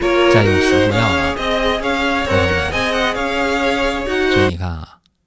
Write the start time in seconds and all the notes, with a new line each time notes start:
0.00 A#3 F4 A#4 C#5
0.42 D#4 F#4 F#5
0.69 C5
0.90 C#4 G#4 C#5 F5
1.36 C4 D#5
1.80 C#4 C#5 F5
2.25 C4 A#4 F#5
2.51 A#3
2.70 C4 G#4 D#5 G#5
2.92 F#5
3.14 C#4 C#5 F5
4.06 D#4 F#4 F#5
4.28 C5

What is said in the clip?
再用十副药啊，头疼没了。所以你看啊，